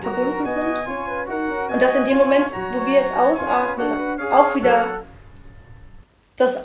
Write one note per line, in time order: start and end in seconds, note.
0.00 0.42 F#3
0.00 0.85 F#4
0.00 0.45 A#4
0.00 0.44 A#5
0.44 0.86 B3
0.44 0.86 D#5
0.44 1.27 G#5
0.85 1.28 C#4
0.85 1.26 F4
0.85 1.07 C#5
1.07 1.28 B4
1.26 1.48 D#4
1.26 2.09 F#4
1.26 1.69 A#4
1.26 1.68 F#5
1.48 1.68 C#4
1.68 2.10 B3
1.68 2.11 D#5
1.68 2.52 G#5
2.09 2.52 C#4
2.09 2.50 F4
2.09 3.57 C#5
2.51 3.38 F#3
2.51 3.34 F#4
2.51 3.35 A#5
3.35 3.79 C#4
3.35 3.77 F4
3.35 3.76 G#5
3.57 3.78 B4
3.77 4.19 D4
3.77 4.18 F#4
3.77 3.97 A4
3.77 4.17 F#5
3.97 4.16 B4
4.16 4.60 C#4
4.16 4.61 G#4
4.16 5.00 C#5
4.16 4.59 F5
4.60 5.03 F#3
4.60 5.03 A4
4.60 5.02 F#5